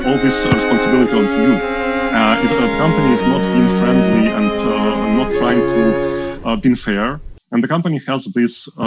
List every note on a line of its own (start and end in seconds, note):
0.00 1.07 C4
0.00 1.09 D#4
0.00 2.13 G#4
0.00 1.05 F#5
1.07 1.60 C#4
1.07 4.23 C#4
1.07 3.17 F5
1.60 2.13 C4
2.13 2.66 A#3
2.13 4.23 A#4
2.66 3.18 G#3
3.19 4.25 F#3
3.19 5.29 D#5
4.23 5.31 G#3
4.23 5.29 C4
4.23 6.34 G#4
5.29 6.37 C#3
5.29 6.34 F4
5.29 6.38 C#5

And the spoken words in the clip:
all this responsibility onto you. Uh, is, uh, the company is not being friendly and uh, not trying to uh, be fair. And the company has this